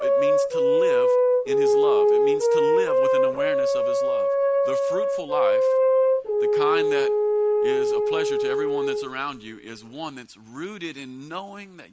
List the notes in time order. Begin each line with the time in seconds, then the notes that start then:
0.00 C#5
0.50 B4
1.45 G#4
2.40 A#4
2.86 C5
3.34 C#5
5.28 C5
6.24 G#4